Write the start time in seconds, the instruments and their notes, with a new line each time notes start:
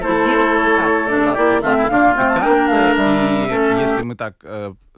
0.00 bassoon A3, clarinet E4, oboe A4, flute C5
0.56 flute C#5
1.07 clarinet D4, flute D5
1.33 bassoon A#3, clarinet E4, oboe G4
1.61 bassoon A3, clarinet C4, oboe F4, flute E5
1.76 oboe E4
1.88 clarinet A#3, bassoon D4, oboe F4, flute F5
2.15 clarinet A3, bassoon C4, flute G5
2.29 flute A5
2.40 bassoon A#3, clarinet D4, oboe A#4, flute G5
2.68 bassoon A3, flute F5
2.95 bassoon G3, flute E5
3.48 bassoon A3, clarinet C#4, oboe A4
3.75 oboe G4